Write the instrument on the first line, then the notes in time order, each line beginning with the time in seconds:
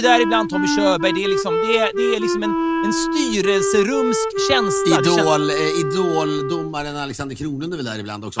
clarinet
0.00 E4
0.48 D4
0.96 E4
1.21 G4
1.45 A4
1.93 G4
2.17 F4
2.39 E4
3.40 G4
3.88 A4
4.32 G4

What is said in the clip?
där ibland, Tommy Körberg. Det är liksom, det är, det är liksom en, en styrelserumsk känsla. Det känns- Idol, eh, idoldomaren Alexander Kronlund är väl där ibland också?